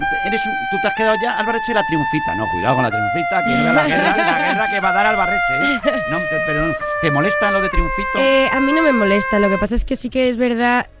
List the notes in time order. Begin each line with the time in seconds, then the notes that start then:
0.00 G5
0.95 A5
2.90 F5
3.89 G5
4.81 F5
5.82 D#5
6.79 D5
7.72 C5